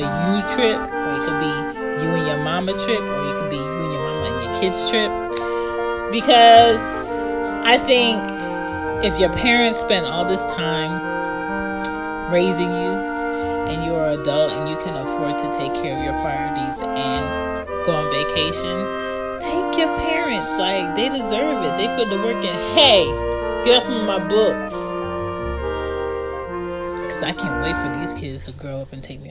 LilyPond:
<<
  \new Staff \with { instrumentName = "flute" } { \time 4/4 \tempo 4 = 68 g'2 c''4 d''4 | dis''4 f''4 d''4 dis''4 | f''4 g''2 f''4 | g''2 f''2 |
dis''4 f''4 g''4 f''8 dis''8 | d''4 dis''4 f''4 g''4 | f''4 dis''4 d''4 dis''4 | d''4 c''2 ais'4 | }
  \new Staff \with { instrumentName = "oboe" } { \time 4/4 d'4 g'4 a'4 b'4 | c''2 ais'4 g'4 | ais'1~ | ais'1~ |
ais'2. c''4 | d''4 c''4 ais'2 | c''2 ais'4. a'8 | ais'2~ ais'8 a'8 f'4 | }
  \new Staff \with { instrumentName = "clarinet" } { \time 4/4 ais8 c'8 d'4 c'4 g'4~ | g'4 f'2 dis'4 | d'4 dis'2 ais4 | dis'2 d'2 |
fis'4 f'4 dis'8 d'8 c'4 | g'2 f'4 dis'8 d'8 | c'4 f'2 dis'4 | f'4 g'4 f'8. dis'16 d'4 | }
  \new Staff \with { instrumentName = "bassoon" } { \time 4/4 g8 a8 ais4 a4 g4 | c'8 ais8 a4 ais4 c'4 | ais8 gis8 g8 f8 dis8 f16 dis8. d8 | dis8 f8 g8 gis8 ais2 |
dis'4 d'4 dis'4 a4 | b4 c'4 d'4 dis'4 | a8 f8 g8 a8 ais8 a8 g4 | f4 dis4 f4 ais,4 | }
>>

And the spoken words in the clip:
you trip, or it could be you and your mama trip, or it could be you and your mama and your kids trip. Because I think if your parents spend all this time raising you and you're an adult and you can afford to take care of your priorities and go on vacation, take your parents. Like, they deserve it. They put the work in. Hey, get off of my books. Because I can't wait for these kids to grow up and take me